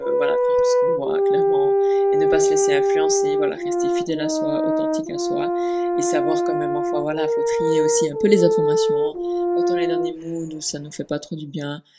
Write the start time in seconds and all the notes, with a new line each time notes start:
0.00 B4
1.01 G4
3.55 F4
4.07 D#4
5.05 F4
7.10 A#4
8.12 A4
9.14 F4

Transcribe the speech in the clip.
voilà, croire tout ce qu'on voit, clairement. Et ne pas se laisser influencer, voilà, rester fidèle à soi, authentique à soi. Et savoir quand même, enfin voilà, il faut trier aussi un peu les informations. Quand on est dans des moods où ça nous fait pas trop du bien,